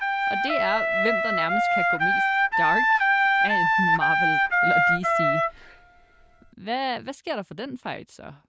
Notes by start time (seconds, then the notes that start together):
0.00 G5
0.49 E5
1.47 F5
1.99 G5
2.51 A5
2.99 G5
3.49 A5
4.00 G5
4.50 F5
5.03 E5